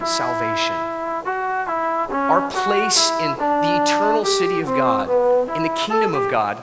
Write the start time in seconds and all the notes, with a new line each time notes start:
0.00 E4
1.25 F#4
1.67 E4
2.10 C#4
2.54 F#4
2.95 E4
3.39 D4
4.23 G4
4.65 C4
5.06 B3
5.47 E4
5.89 A4
6.13 G4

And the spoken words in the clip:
salvation, our place in the eternal city of God in the kingdom of God,